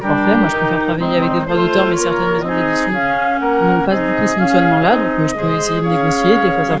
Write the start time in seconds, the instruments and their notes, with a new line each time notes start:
0.00 bassoon G3, clarinet D4, oboe G4, flute A#4
0.48 bassoon D#3, clarinet D#4
0.98 bassoon G#3, clarinet C4, oboe D#4, flute C5
1.47 bassoon A3, clarinet F4, oboe C5
1.93 bassoon A#3, oboe A#4, flute C#5
2.41 bassoon C4, clarinet D#4, flute D#5
2.47 oboe G#4
2.91 bassoon C#4, clarinet C#4, flute F5
3.38 bassoon A#3, oboe A#4, flute F#5
3.88 bassoon C4, clarinet D#4, oboe G#4, flute D#5
4.36 clarinet C#4, bassoon C#4, flute F5
4.82 clarinet D#4, flute D#5
4.88 bassoon C4
5.34 bassoon G#3, clarinet G#4, oboe C5
5.82 bassoon C#4, oboe C#5, flute F5